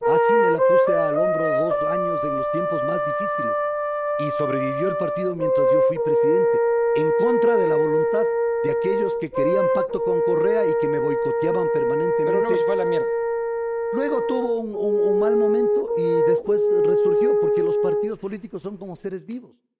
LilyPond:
\new Staff \with { instrumentName = "horn" } { \time 4/4 \tempo 4 = 106 ais'4 c''8 d''8 dis''4 d''4~ | d''1~ | d''4. c''4 ais'4.~ | ais'1~ |
ais'8 c''4 ais'2~ ais'8~ | ais'1~ | ais'2 gis'2 | ais'4 gis'2. | }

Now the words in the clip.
Así me la puse al hombro dos años en los tiempos más difíciles. Y sobrevivió el partido mientras yo fui presidente, en contra de la voluntad de aquellos que querían pacto con Correa y que me boicoteaban permanentemente. Pero luego se fue a la mierda. Luego tuvo un, un- un mal momento y después resurgió, porque los partidos políticos son como seres vivos.